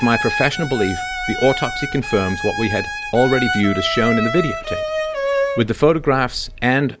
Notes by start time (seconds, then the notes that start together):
0.00 G#5
0.51 F#5
2.01 G#5
3.14 F#5
3.63 E5
4.64 D#5
5.14 C#5